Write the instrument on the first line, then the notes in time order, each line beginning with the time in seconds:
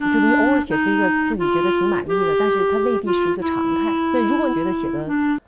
clarinet
0.00 D4
0.68 D#4
1.36 F4
2.06 G4
3.03 F4
3.39 E4
5.05 D4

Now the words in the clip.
就是你偶尔写出一个自己觉得挺满意的，但是它未必是一个常态。那如果你觉得写的，